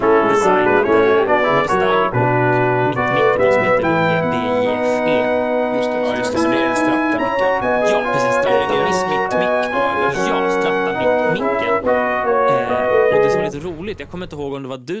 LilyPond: <<
  \new Staff \with { instrumentName = "trumpet" } { \time 4/4 \tempo 4 = 142 a'4. b'8 cis''4 d''4 | cis''4 b'2 d''4 | e''4 g''4 fis''2~ | fis''2. gis''4~ |
gis''4 ais''4 gis''2 | ais''2 gis''2 | fis''2. e''4 | dis''4 cis''4 dis''2 | }
  \new Staff \with { instrumentName = "horn" } { \time 4/4 e'4 fis'4 e'8 fis'16 g'16 fis'8 gis'8 | ais'4 fis'2 b'4~ | b'1~ | b'1~ |
b'4 cis''4 dis''4 cis''4~ | cis''8 b'8 cis''8 ais'8 dis''4 cis''8 gis'8 | ais'2 b'8 ais'8 gis'8 ais'8 | b'4 cis''4 b'2 | }
  \new Staff \with { instrumentName = "trombone" } { \time 4/4 cis'4 d'4 cis'4 d'8 e'8 | fis'8 e'8 d'2 fis'4 | b4 e'2 dis'4~ | dis'2. e'4~ |
e'4. fis'4 gis'8 f'4 | fis'2. f'4 | cis'2 dis'4 e'4 | fis'2. gis'4 | }
  \new Staff \with { instrumentName = "tuba" } { \time 4/4 a8 gis8 fis8 gis8 a4 b4 | fis4 b,2 b8 a8 | g8 fis8 e4 b2~ | b2. e'4 |
dis'4 cis'4 b2 | ais8 gis8 fis4 b4 cis'4 | fis2 b4 cis'4 | b4 ais4 b8 a8 gis8 fis8 | }
>>